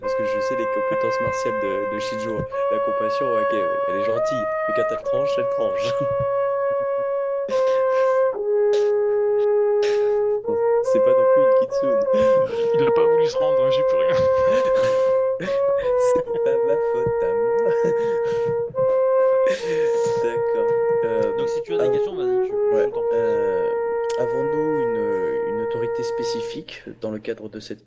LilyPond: \new Staff \with { instrumentName = "horn" } { \time 4/4 \tempo 4 = 72 c''2. cis''4~ | cis''4 dis''4 cis''2~ | cis''4 c''4 gis'2~ | gis'8 ais'8 c''4 cis''8 c''8 ais'4 |
c''2~ c''8 cis''8 b'8 ais'8~ | ais'2~ ais'8 c''4 ais'8~ | ais'2 gis'8 fis'8 gis'8 ais'8~ | ais'1 | }